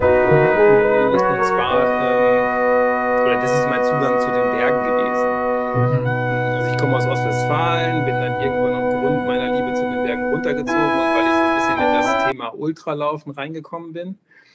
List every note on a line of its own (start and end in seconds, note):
0.00 0.27 B3
0.00 1.13 D#4
0.00 0.56 F#4
0.00 1.13 B4
0.27 0.55 A#3
0.55 1.11 G#3
0.55 0.80 G#4
0.80 1.36 B4
1.11 1.67 F#3
1.11 5.90 F#4
1.11 1.69 C#5
1.37 1.66 A#4
1.69 5.74 B3
1.69 12.32 B4
1.69 6.04 D#5
5.74 8.40 B2
5.90 10.67 D#4
6.04 10.66 F#5
8.43 10.66 B3
10.66 11.78 E4
10.66 11.76 G#5
11.76 12.06 B3
11.76 12.05 D4
11.76 12.32 G5
12.05 12.32 C#4
12.05 12.32 E4